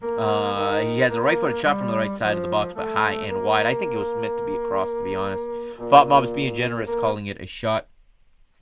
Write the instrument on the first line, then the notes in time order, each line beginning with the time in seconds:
bassoon
0.02 A#3
0.55 D#3
1.09 A#3
1.63 G3
2.23 F3
2.74 A3
3.28 A#3
5.76 A#2
6.86 A#3